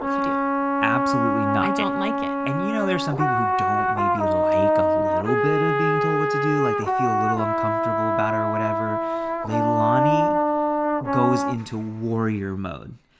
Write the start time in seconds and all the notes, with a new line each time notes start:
0.00 C#4
3.18 F#4
3.96 F4
4.19 D#4
5.25 G#4
6.85 F#4
7.37 E4
9.49 D4
11.04 C#4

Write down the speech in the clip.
what to do. Absolutely not. I don't like it. And you know, there's some people who don't maybe like a little bit of being told what to do, like they feel a little uncomfortable about it or whatever. Leilani goes into warrior mode